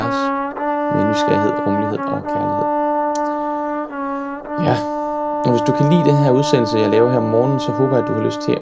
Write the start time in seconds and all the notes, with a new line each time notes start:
0.00 C#4
0.57 D4
1.95 C#4
2.22 D4
3.89 C#4
4.45 D4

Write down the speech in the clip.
os med nysgerrighed, rummelighed og kærlighed. Ja, og hvis du kan lide den her udsendelse, jeg laver her om morgenen, så håber jeg, at du har lyst til